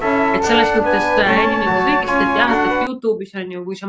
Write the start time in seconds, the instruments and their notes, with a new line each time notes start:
0.00 double bass C#4, trombone E4, flute A4, trumpet E5
0.42 double bass D4, trombone D4, trumpet F#5
0.82 double bass B3, flute B4, trumpet G#5
1.25 double bass A3, trombone C#4, flute C#5, trumpet A5
1.65 double bass F#3, trombone F#4
2.06 double bass C#4, trombone F4, trumpet G#5
2.47 double bass D4, trombone F#4, flute A4, trumpet F#5
2.68 flute B4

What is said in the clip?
et selles suhtes Helin ütles õigesti, et jah, et, et Youtube'is on ju, kui sa